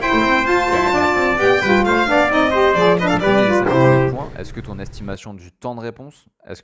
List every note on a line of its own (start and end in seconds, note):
0.00 0.11 E4
0.00 0.45 E4
0.00 0.93 C5
0.00 0.46 G5
0.13 0.22 A3
0.22 0.45 C4
0.45 1.36 F4
0.45 0.68 F4
0.45 1.37 A5
0.72 0.91 E4
0.91 1.14 D4
0.91 1.61 D5
1.14 1.37 C4
1.37 1.60 B3
1.37 1.60 G4
1.37 1.84 G5
1.61 1.84 G3
1.61 2.05 F4
1.61 1.84 B4
1.84 2.07 A3
1.84 2.09 C5
1.84 2.30 F5
2.05 2.29 B3
2.05 2.28 D4
2.05 2.51 D5
2.29 2.75 C4
2.29 2.52 D#4
2.29 2.74 D#5
2.51 2.75 G4
2.51 2.96 C5
2.74 3.20 F3
2.74 2.99 G#4
2.74 2.97 D5
2.99 3.22 D4
2.99 3.08 B4
2.99 3.07 D#5
3.07 3.20 A4
3.07 3.19 F5
3.19 3.66 G3
3.19 3.45 G4
3.19 3.68 B4
3.19 3.65 D5
3.45 3.68 F4
3.67 4.14 C3
3.67 4.13 E4
3.67 4.15 G4
3.67 4.13 C5